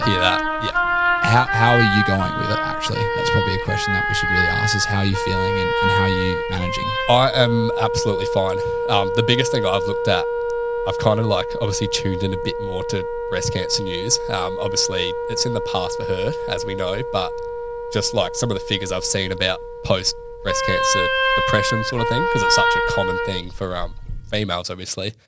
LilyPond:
\new Staff \with { instrumentName = "oboe" } { \time 4/4 \tempo 4 = 82 dis'4 f'4 g'4 dis'4 | ais'4 gis'2 ais'4~ | ais'4 c''4 ais'2~ | ais'1~ |
ais'1~ | ais'1~ | ais'1 | c''2 ais'2 | }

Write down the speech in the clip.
Hear that? Yeah. How, how are you going with it, actually? That's probably a question that we should really ask is how are you feeling and, and how are you managing? I am absolutely fine. Um, the biggest thing I've looked at, I've kind of like obviously tuned in a bit more to breast cancer news. Um, obviously, it's in the past for her, as we know, but just like some of the figures I've seen about post breast cancer depression sort of thing, because it's such a common thing for um, females, obviously.